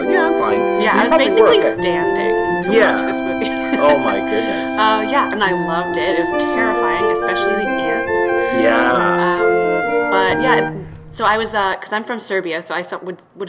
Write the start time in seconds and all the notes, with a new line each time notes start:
0.00 B3 D4 G4 G5
0.25 E4
0.44 G3 F4 B4
0.89 C4 E4 C5
1.31 A3
1.76 F3 F4 A5
2.00 G3
2.21 A3
2.46 F3
2.63 C4 E4 G5
5.41 F3 F4 A5
5.90 F4
6.08 E4
6.30 D4 D5
6.52 C4
6.73 A#3
6.98 A3
7.19 A#3 G5
7.40 G3
7.63 C4 E4 C5
7.84 A#3
8.04 A3 F4 A5
8.27 A#3 G5
8.50 C4 E4
8.92 F3 F4
8.98 A5
9.37 A3 F5
9.61 D#4
9.83 A#3 D4 A#4
10.28 D#3 A#3 G5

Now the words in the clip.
like, yeah, I'm fine. Yeah, I was basically okay. standing to Yeah. watch this movie. oh my goodness. uh, yeah, and I loved it. It was terrifying, especially the ants. yeah. Um, But yeah, so I was because I'm from Serbia, so I saw, would would